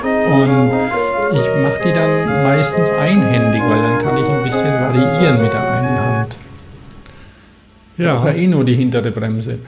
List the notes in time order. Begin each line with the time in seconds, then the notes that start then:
0.00 C4 D#4 G#4 D#5
0.45 C#4 F5
0.67 C4 D#4
0.90 A#3 F4 C#5
1.16 G#3
1.33 F#3 A#4 D#5
1.79 G#3 G#4 C5
2.26 C#3 C#5 F5
2.69 G#3 C5 D#5
3.14 C4 D#5 G#5
3.58 D4 F4 A#4
4.02 D#4 F#4 F#5
4.25 C#4
4.48 C4 G#4 D#5
4.72 G#3
4.93 C#4 C#5 F5
5.17 B3
5.36 A#3 F#4 F#5
5.60 F#3
5.82 C#3 G#5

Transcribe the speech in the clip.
Und ich mache die dann meistens einhändig, weil dann kann ich ein bisschen variieren mit der einen Hand. Ich brauche Ja, ja eh nur die hintere Bremse.